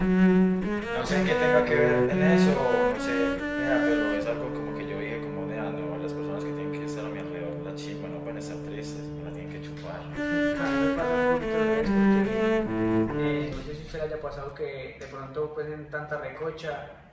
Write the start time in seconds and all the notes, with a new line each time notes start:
0.00 F#3
0.64 G#3
0.83 A#3
1.09 F#3
1.26 B3
1.67 B2
2.10 F#3
2.53 B3
2.96 C#4
3.39 D4
4.23 D3
10.16 D4
10.56 C#4
10.99 B3
11.41 A3
11.85 G3
12.25 A3
12.65 A2
13.08 D3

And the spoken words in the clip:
No sé qué tenga que ver en eso, no sé, nea, pero es algo como que yo dije, como, nea, no, las personas que tienen que estar a mi alrededor, la chimba, no pueden estar tristes, me la tienen que chupar. A mí me pasa un poquito al revés porque eh, no sé si usted haya pasado que de pronto pues en tanta recocha